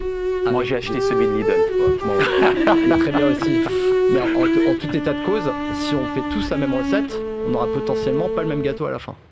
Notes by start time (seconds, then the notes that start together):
0.00 F#4
0.85 G4
1.42 A4
1.69 F#4
2.00 G4
2.28 F#4
2.55 E4
3.10 D4
3.39 E4
3.67 F#4
4.22 E4
4.81 D4
6.50 C#4
7.09 A3